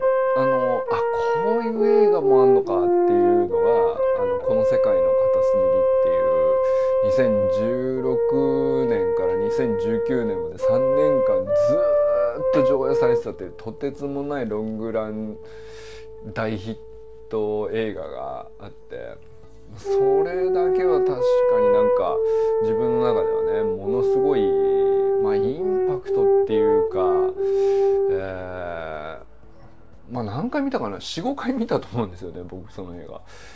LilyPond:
\new Staff \with { instrumentName = "horn" } { \time 4/4 \tempo 4 = 68 c''4 ais'4 gis'8 g'8 f'4 | ais'8 c''16 b'16 c''2.~ | c''4 ais'2. | c''4 d''4 c''8 ais'8 a'4~ |
a'1~ | a'2~ a'8 g'8 fis'4 | b'4 a'2 g'4~ | g'4 fis'8 g'8 a'8 fis'8 g'4 | }